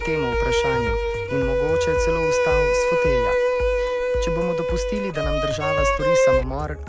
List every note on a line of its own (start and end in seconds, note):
0.00 1.28 A#4
1.28 5.13 B4
5.14 5.56 D#5
5.60 5.99 C#5
5.99 6.42 C5